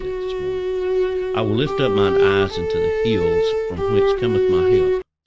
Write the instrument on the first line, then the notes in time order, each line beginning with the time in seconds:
viola
0.00 F#4
1.65 G4
2.50 A4
3.77 G4
4.17 F#4